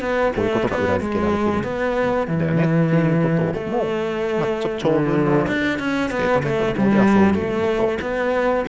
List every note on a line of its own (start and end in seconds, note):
0.00 0.32 B3
0.36 0.68 A3
0.68 1.00 B3
1.00 1.63 G#3
1.63 2.27 B3
2.27 3.53 E3
3.53 4.81 A3
4.82 5.46 D3
5.47 5.79 D4
5.79 6.10 C#4
6.10 6.42 B3
6.43 6.75 A3
6.77 7.34 G3
7.34 7.98 A3
8.01 8.65 B3